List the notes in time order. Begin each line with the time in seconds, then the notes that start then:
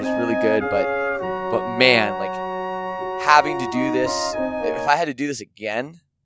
0.00 C4 D#4 D#5 G#5
0.59 C#4 G#4 C#5 F5
1.18 F#3 F#4 A#5
2.99 F#4
3.43 F4
3.72 D#4 D#5
4.03 C#4 F4
4.32 C4 D#4 G#5
4.60 A#3 C#5